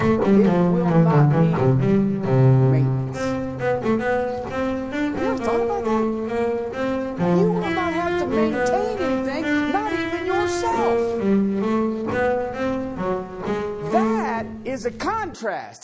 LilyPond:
\new Staff \with { instrumentName = "double bass" } { \time 4/4 \tempo 4 = 134 a8 g8 f4 e8 d8 e8 c8 | g4 c2 c'4 | b8 a8 b4 c'4 d'8 c'8 | ais4 a4 ais4 c'4 |
f4 e'4 f'8 a8 b4 | c'4 d'4 e'4 f'4 | ais4 g4 a4 b4 | c'4 fis4 gis4 a4 | }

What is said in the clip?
It will not need maintenance. Have you ever thought about that? You will not have to maintain anything, not even yourself. That is a contrast.